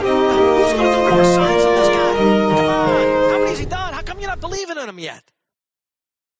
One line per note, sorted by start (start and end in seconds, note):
0.00 0.37 C4
0.00 0.74 D#4
0.00 0.71 G4
0.00 1.39 D#5
0.39 0.71 A#3
0.71 1.06 A3
0.71 2.15 F4
0.71 1.45 C5
1.09 1.45 F3
1.39 3.21 A#4
1.39 2.10 D5
1.46 1.79 A#3
1.79 2.15 G#3
2.14 2.50 G3
2.14 3.57 D#4
2.14 2.85 D#5
2.50 2.84 D#3
2.84 3.55 G#3
2.84 3.56 C5
3.21 3.56 G#4